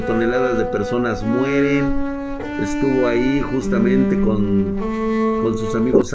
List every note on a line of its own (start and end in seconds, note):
0.00 1.20 B3
1.20 2.40 C#4
2.42 3.61 D4
3.61 4.81 G3
4.81 6.01 A3